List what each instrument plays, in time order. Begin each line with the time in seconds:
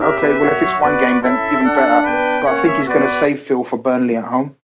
0.00 tuba C#4, trombone G4, trumpet A#4 E5
0.20 tuba B3, trumpet B4
0.40 tuba A#3, trombone F#4, trumpet C#5
0.61 tuba F#3
0.81 tuba B3, trumpet B4 D5
1.22 tuba C#4, trombone E4, trumpet A4 E5
1.63 tuba D4, trombone D4, trumpet F#5
2.03 tuba B3, trumpet B4 G5
2.44 tuba A#3, trombone C#4, trumpet C#5 F#5
2.67 trumpet E5
2.85 tuba B3, trombone F#4, trumpet B4 D5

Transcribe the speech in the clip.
Okay, well if it's one game, then even better. But I think he's going to save Phil for Burnley at home.